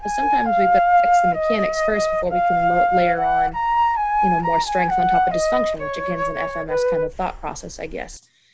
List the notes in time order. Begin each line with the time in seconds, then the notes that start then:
0.00 G#5
0.45 F5
1.33 D#5
2.29 F5
3.15 F#5
3.53 A#5
3.96 G#5
4.42 A#5
4.66 G#5
4.88 F#5
5.31 D#5
5.78 C#5
6.67 B4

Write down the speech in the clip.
But sometimes we've got to fix the mechanics first before we can lo- layer on, you know, more strength on top of dysfunction, which again is an FMS kind of thought process, I guess.